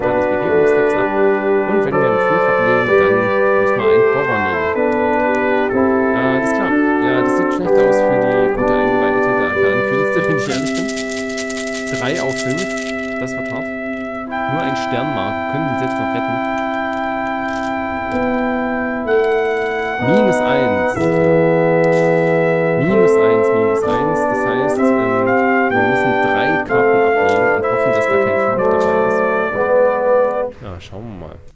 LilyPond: <<
  \new Staff \with { instrumentName = "trumpet" } { \time 4/4 \tempo 4 = 63 b'2 d''2 | c''4 b'4 a'2 | g'4 d''2 e''4~ | e''2. g''4~ |
g''1 | fis''2 e''2~ | e''4 d''4 e''8 f''8 g''4 | f''4 e''4 d''2 | }
  \new Staff \with { instrumentName = "horn" } { \time 4/4 fis'4 g'4 c''4 b'4 | a'4. g'4 fis'16 e'16 fis'4 | d'4 g'4 b'4 c''4~ | c''1~ |
c''1~ | c''4 b'4 gis'2 | a'4. g'2~ g'8 | a'8 b'8 c''2 b'4 | }
  \new Staff \with { instrumentName = "trombone" } { \time 4/4 d'2 a'4 g'4~ | g'8 fis'16 e'16 d'4 e'4 d'8 c'8 | b4 d'4 g'2~ | g'2. e'4~ |
e'1~ | e'4 dis'4 b2 | c'4 d'4 c'4 d'4 | c'8 d'8 e'4 a4 b4 | }
  \new Staff \with { instrumentName = "tuba" } { \time 4/4 b8 a8 g4 fis4 g4 | a4 b4 c'4 d'4 | g4 b4 g4 c'4~ | c'1~ |
c'2. b4 | a4 b4 e2 | a4 b4 c'4 b4 | a4. g8 fis4 gis4 | }
>>